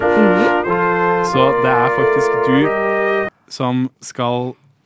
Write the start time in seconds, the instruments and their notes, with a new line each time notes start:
0.00 tuba A#3, trombone D4, horn F4, trumpet A#4
0.63 tuba F3, trombone F4, horn A4, trumpet C5
1.32 tuba A#3, horn A#4, trumpet D5
1.96 tuba A3
2.59 tuba G3, trombone G4, trumpet D#5